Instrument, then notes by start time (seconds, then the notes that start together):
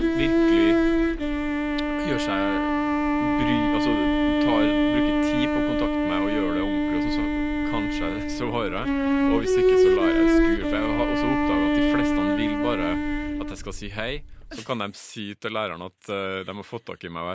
viola
0.00 E4
1.18 D4
8.83 C#4
9.44 F#4
9.99 E4
10.62 D4